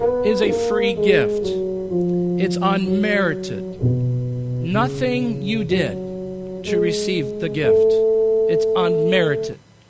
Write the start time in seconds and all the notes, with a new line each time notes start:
0.00 B3
0.48 A#3
0.96 G#3
1.42 F#3
1.90 F3
2.84 F#3
3.81 B2
4.74 C#3
5.71 F#3
6.65 G#3
7.61 A3